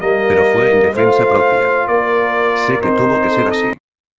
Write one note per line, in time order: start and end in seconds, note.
0.00 0.94 G3
0.00 0.94 A#3
0.00 0.93 A#4
0.00 0.94 D#5
0.93 1.87 A3
0.93 2.81 F4
0.93 1.87 C5
0.93 1.87 F5
1.87 2.81 A#3
1.87 3.28 A#4
1.87 2.81 D5
2.81 3.73 C4
2.81 3.73 D#4
2.81 3.50 C5
3.28 3.73 A4
3.50 3.73 D#5